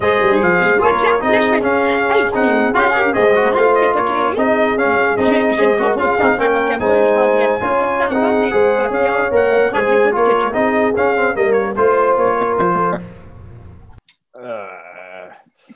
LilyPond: <<
  \new Staff \with { instrumentName = "trumpet" } { \time 4/4 \tempo 4 = 148 dis''4 f''4 cis''4 dis''4 | f''4.~ f''16 fis''4 f''4 dis''16~ | dis''8. f''8 dis''8 cis''4 dis''4 f''16~ | f''8. dis''2 f''4 g''16~ |
g''8. gis''2.~ gis''16 | fis''2 f''4 fis''4 | gis''4 cis''4 dis''4 f''4 | dis''8 cis''8 c''4 cis''4 c''4 | }
  \new Staff \with { instrumentName = "horn" } { \time 4/4 c''2 ais'4 gis'4~ | gis'2.~ gis'16 ais'8 c''16~ | c''4.~ c''16 ais'4 gis'4~ gis'16~ | gis'4.~ gis'16 c''8 ais'8 gis'4 ais'16~ |
ais'8. c''2 cis''4~ cis''16 | gis'4 c''4 cis''2 | c''4 ais'4 gis'2 | ais'4 c''4. ais'4 a'8 | }
  \new Staff \with { instrumentName = "trombone" } { \time 4/4 gis'2 f'4 dis'4 | cis'4.~ cis'16 dis'4 f'8 g'8 gis'16~ | gis'16 fis'8 f'2 dis'4 cis'16~ | cis'8. dis'4 gis'8 fis'8 f'8 dis'8 cis'16~ |
cis'8. dis'2 f'4~ f'16 | dis'4 gis'2 ais'4 | gis'4 f'4 dis'4 cis'8 c'8 | ais4 f'2. | }
  \new Staff \with { instrumentName = "tuba" } { \time 4/4 gis8 g8 f8 gis8 ais4 c'4 | cis'4.~ cis'16 c'4 cis'4 gis16~ | gis8. a4 ais4 c'4 cis'16~ | cis'8. c'4 gis4 cis'8 c'8 ais16~ |
ais8. gis2 cis'4~ cis'16 | c'4 gis4 cis'4 ais4 | gis4 ais4 c'4 cis'4 | g4 a4 ais4 f4 | }
>>